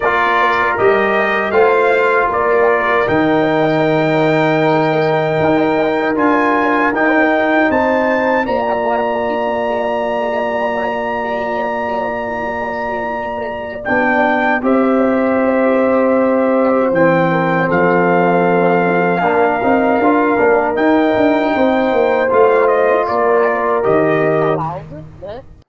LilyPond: <<
  \new Staff \with { instrumentName = "trumpet" } { \time 4/4 \tempo 4 = 78 d''4 dis''4 f''4 d''4 | g''1 | gis''4 g''4 a''4 ais''4~ | ais''1~ |
ais''2 g''4 e''4~ | e''2 g''4 f''4~ | f''2. g''4~ | g''4 f''8 dis''8 d''4 dis''4 | }
  \new Staff \with { instrumentName = "horn" } { \time 4/4 ais'2 c''4 ais'4~ | ais'1~ | ais'2 c''4 d''4~ | d''1~ |
d''2. c''4~ | c''2~ c''8 ais'8 a'4~ | a'4 ais'2. | c''2 ais'2 | }
  \new Staff \with { instrumentName = "trombone" } { \time 4/4 f'4 g'4 f'2 | dis'1 | f'4 dis'2 f'4~ | f'1~ |
f'2 d'4 g'4~ | g'2 c'2~ | c'4 d'8 dis'8 f'8 d'8 dis'4~ | dis'4 f'2 g'4 | }
  \new Staff \with { instrumentName = "tuba" } { \time 4/4 ais4 g4 a4 ais4 | dis2. dis'4 | d'4 dis'4 c'4 ais4~ | ais1~ |
ais2 b4 c'4~ | c'2 e4 f4~ | f4 ais8 c'8 d'8 ais8 dis'8 d'8 | c'8 ais8 a4 ais4 dis4 | }
>>